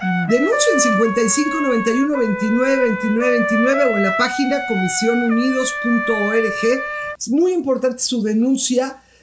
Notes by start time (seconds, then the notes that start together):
0.00 F#5
0.28 E5
0.51 D5
1.04 C#5
2.13 B4
3.20 D5
3.73 E5
4.25 F#5
5.29 D5